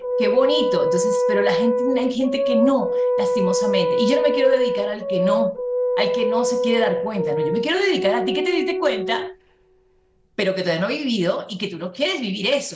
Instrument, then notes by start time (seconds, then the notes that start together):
horn
0.00 B4
2.22 C#5
2.77 B4
4.99 C#5
5.54 B4
7.15 A#4
7.70 F#4